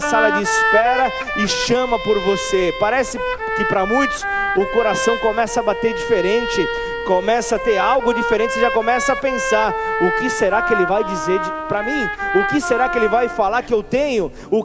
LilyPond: \new Staff \with { instrumentName = "oboe" } { \time 4/4 \tempo 4 = 143 d'4 a'4 b'8 c''8 d''8 b'8 | c''2.~ c''8 b'8 | a'4 d''4 g'4 c''4~ | c''4 ais'2.~ |
ais'2 c''4 ais'4 | c''4 cis''4 c''4 a'4~ | a'4 f'4 dis'2 | gis'4 g'4 f'2 | }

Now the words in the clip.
sala de espera e chama por você. Parece que para muitos o coração começa a bater diferente, começa a ter algo diferente, você já começa a pensar: o que será que ele vai dizer para mim? O que será que ele vai falar que eu tenho? O